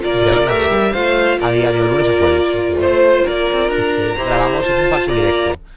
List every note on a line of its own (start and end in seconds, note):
0.00 0.49 A#3
0.00 0.46 F4
0.00 0.92 A#4
0.00 0.48 D5
0.48 0.70 A3
0.48 0.94 G4
0.48 0.92 E5
0.70 0.93 G3
0.92 1.37 A3
0.92 4.17 F4
0.92 1.38 C5
0.92 1.38 F5
1.37 2.75 A#3
1.37 2.78 A#4
1.37 2.78 D5
2.75 3.21 A3
2.75 3.24 C5
2.75 3.26 C5
3.24 3.51 A#3
3.24 4.16 A#4
3.24 3.70 D5
3.52 3.68 C4
3.68 4.15 D4
3.68 4.61 A#5
4.16 4.64 E4
4.16 4.63 G4
4.16 5.07 C5
4.61 5.55 F4
4.61 5.09 F4
4.61 5.07 A5
5.07 5.55 A#3
5.07 5.53 D5
5.07 5.55 A#5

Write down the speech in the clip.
¿Graban a diario? A diario, de lunes a jueves. Buah. Qué heavy. Grabamos, es un falso directo.